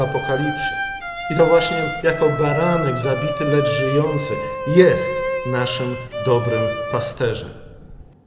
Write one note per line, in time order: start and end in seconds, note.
0.00 1.00 G5
1.00 2.02 F5
2.04 3.03 E5
3.03 4.04 D5
4.04 6.07 C5
6.11 7.13 D5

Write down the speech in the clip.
Apokalipsie. I to właśnie jako baranek zabity, lecz żyjący jest naszym dobrym pasterzem.